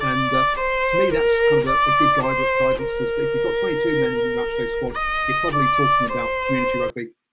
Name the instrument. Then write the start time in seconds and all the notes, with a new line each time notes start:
viola
0.00 D5
0.56 C5
1.10 A#4
1.66 D5
2.22 C5
2.78 A#4
4.94 D#5
5.52 D5
6.09 C5